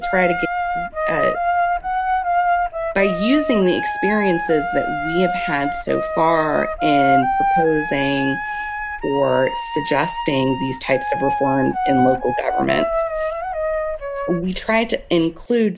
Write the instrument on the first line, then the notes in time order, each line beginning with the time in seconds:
flute
0.00 F5
0.92 D#5
1.33 F5
1.81 F#5
2.23 F5
2.72 E5
2.95 D#5
3.61 G#5
4.48 F5
5.85 D#5
6.78 F5
7.21 G5
7.63 G#5
9.00 A#5
10.84 G#5
11.71 F#5
12.19 G#5
12.42 F#5
12.66 E5
13.08 D#5
13.31 E5
13.41 F#5
13.52 D#5
13.99 C#5